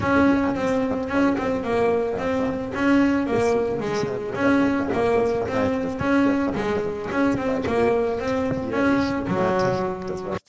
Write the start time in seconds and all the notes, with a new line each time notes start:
0.00 C#4
0.55 C4
1.08 C#4
1.37 C4
1.63 A#3
2.18 C4
2.74 C#4
3.26 A#3
3.80 G#3
4.34 C#4
4.92 A#3
5.47 C4
5.99 C#4
6.55 G#3
7.11 C#4
7.37 C4
7.66 A#3
8.19 C4
8.71 C#4
9.27 F#3